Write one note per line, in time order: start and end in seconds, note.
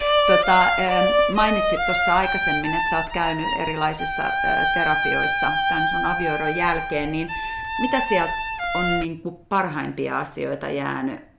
0.00 0.43 D5
0.43 0.87 F5
0.88 1.33 D5
1.35 1.76 D#5
1.76 2.20 F5
2.22 2.63 G5
2.63 3.07 A5
3.10 3.98 A#5
3.98 7.28 G5
7.28 8.58 A5
8.58 9.03 F5